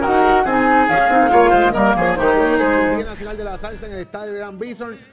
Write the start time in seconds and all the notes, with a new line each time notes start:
0.00 F#4 A#4 F#5
0.07 D#4
0.44 C4 D#4 G#4 G#5
0.88 C#4 F5
1.08 C4 D#4
1.29 A#3 F4 C#5
1.50 G#3 C5
1.71 G3 A#3 A#4 D#5
1.96 F3 G#4 C#5
2.14 D#3 D#4 G4 C5
2.37 C#5
2.58 G#3 G#4 C5